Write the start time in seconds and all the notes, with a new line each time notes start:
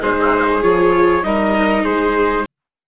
0.00 G#3 D#4 G#4 C5
0.62 F3 F4 C#5
1.23 G3 D#4 A#4 D#5
1.83 G#3 G#4 C5